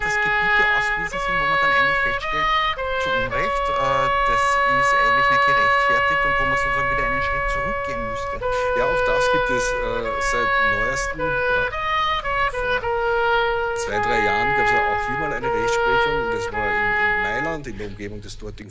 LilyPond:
\new Staff \with { instrumentName = "oboe" } { \time 4/4 \tempo 4 = 109 gis'2 cis''2 | dis''4 c''4 cis''2~ | cis''1~ | cis''2.~ cis''16 b'8.~ |
b'2~ b'16 cis''4.~ cis''16~ | cis''16 b'4 dis''4 cis''8 b'8 ais'8.~ | ais'4~ ais'16 gis'2~ gis'8. | ais'2 gis'2 | }